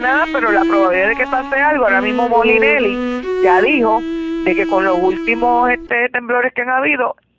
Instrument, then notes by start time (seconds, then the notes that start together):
viola
0.00 D#4
0.47 E4
0.90 C#4
1.87 B3
2.30 A3
2.79 B3
3.23 F#4
3.68 E4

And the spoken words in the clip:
nada, pero la probabilidad de que pase algo, ahora mismo Molinelli ya dijo de que con los últimos este temblores que han habido,